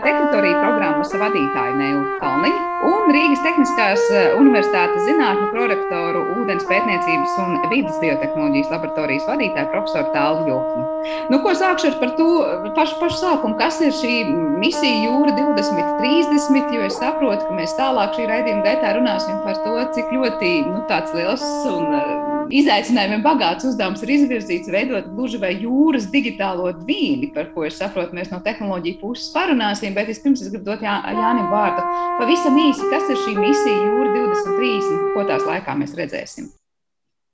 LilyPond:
\new Staff \with { instrumentName = "trombone" } { \time 4/4 \tempo 4 = 54 d'4 g'4 f'4. ais'8 | gis'4 g'4 f'4 dis'4~ | dis'1~ | dis'4~ dis'16 d'2 dis'8.~ |
dis'2.~ dis'16 d'8.~ | d'16 dis'2.~ dis'8.~ | dis'1 | f'4. g'8 gis'4 g'4 | }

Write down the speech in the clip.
tehnoloģiju programmas vadītāju Neilu Kalniņu un Rīgas Tehniskās eh, Universitātes zinātņu prorektoru ūdens pētniecības un vidas biotehnoloģijas laboratorijas vadītāju profesoru Tālu Joknu. Nu, ko sākšu ar par to pašu, pašu sākumu, kas ir šī misija Jūra 2030, jo es saprotu, ka mēs tālāk šī raidījuma gaitā runāsim par to, cik ļoti nu, tāds liels un uh, izaicinājumiem bagāts uzdevums ir izvirzīts veidot gluži vai jūras digitālo dvīni, par ko es saprotu saprotu, mēs no tehnoloģiju puses parunāsim, bet vispirms es gribu dot Jā, Jānim vārdu. Pavisam īsi, kas ir šī misija Jūra 23 un ko tās laikā mēs redzēsim?